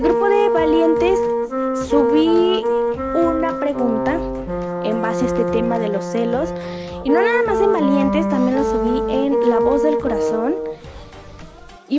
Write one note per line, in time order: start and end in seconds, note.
0.00 1.48 A#3
1.49 1.86 C4
1.89 2.24 A#3
2.24 2.61 A3
2.61 2.95 A#3
2.95 3.69 C4
3.72 4.46 C3
4.46 7.05 F3
7.06 7.43 A#3
7.44 7.78 A3
7.78 8.52 G3
8.52 9.25 A3
9.29 10.01 A#3
10.01 10.75 D#3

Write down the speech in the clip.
grupo de valientes subí una pregunta en base a este tema de los celos. Y no nada más en Valientes, también lo subí en La Voz del Corazón. Y